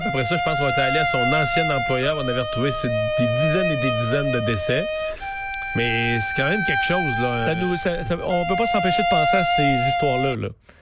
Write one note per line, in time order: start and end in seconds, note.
0.00 2.02 F5
2.02 5.13 D#5
5.19 8.29 G5
8.29 10.35 F5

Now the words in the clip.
Puis après ça, je pense qu'on était allé à son ancien employeur, on avait retrouvé des dizaines et des dizaines de décès. Mais c'est quand même quelque chose là. Ça nous, ça, on peut pas s'empêcher de penser à ces histoires-là. Là.